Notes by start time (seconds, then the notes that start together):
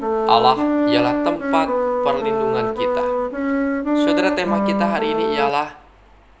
0.00 A3
0.55 D4
1.38 C#4
1.65 B3
2.19 A3
2.74 B3
3.31 C#4
3.84 D4
4.45 G3
4.95 A3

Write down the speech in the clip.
Allah ialah tempat perlindungan kita. Saudara tema kita hari ini ialah